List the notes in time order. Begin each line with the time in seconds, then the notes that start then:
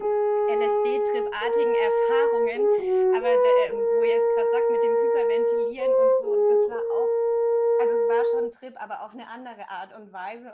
0.00 G#4
1.41 A#4
2.55 G#4
2.79 F#4
3.21 B4
3.69 A#4
5.78 C5
6.23 G#4
6.71 A#4